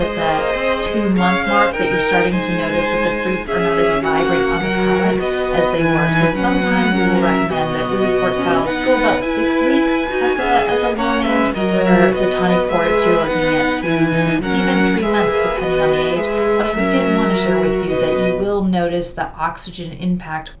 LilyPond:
<<
  \new Staff \with { instrumentName = "violin" } { \time 4/4 \tempo 4 = 104 dis''2 f''4 g''4 | gis''2 e''4 fis''4~ | fis''4 dis''4 gis''4 fis''4~ | fis''8 e''8 dis''2 fis''4 |
gis''2. fis''8 e''8 | dis''8 e''8 dis''4 e''4 fis''4 | gis''4 fis''4 e''4 dis''4 | e''2. dis''4 | }
  \new Staff \with { instrumentName = "violin" } { \time 4/4 c''2 cis''8 c''8 ais'4 | c''2 gis'4 fis'4 | ais'4 b'2. | ais'4 fis'2 b'4~ |
b'2 e''8 dis''8 cis''8 b'8 | ais'4 b'2.~ | b'4 ais'4 b'2~ | b'4 ais'2 b'4 | }
  \new Staff \with { instrumentName = "viola" } { \time 4/4 gis'2. dis'4~ | dis'2 cis'2 | fis'2 e'8 dis'8 cis'8 b8 | cis'4 b4. cis'8 dis'4 |
e'4. fis'8 gis'4 cis'4 | fis'2 gis'4 dis'4 | e'8 dis'8 cis'4 gis'4 fis'4 | gis'4 cis'4 fis'2 | }
  \new Staff \with { instrumentName = "cello" } { \time 4/4 gis8 ais8 c'8 gis8 cis'4 dis'4 | gis2 cis'4 ais4 | fis4 b4 e4 fis4~ | fis4 b,2 b4 |
e'4. dis'8 cis'8 b8 ais8 gis8 | fis4 b4 gis4 b4 | e4 fis4 gis8 ais8 b4 | gis4 fis2 b,4 | }
>>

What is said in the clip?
at that two month mark that you're starting to notice that the fruits are not as vibrant on the palate as they were. So sometimes we will recommend that ruby port styles go about six weeks at the at the long end, where the tawny ports you're looking at two to even three months depending on the age. But I did want to share with you that you will notice the oxygen impact